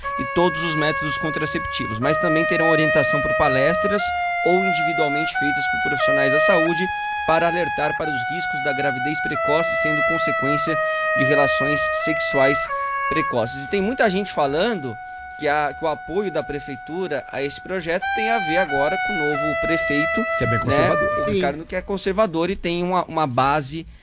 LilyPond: \new Staff \with { instrumentName = "trumpet" } { \time 4/4 \tempo 4 = 90 cis''2. dis''4~ | dis''2 f''2 | fis''4 dis''4 gis''2 | fis''2 e''2 |
dis''2 e''4 cis''4 | fis''1~ | fis''2. g''4 | fis''4 e''2 d''4 | }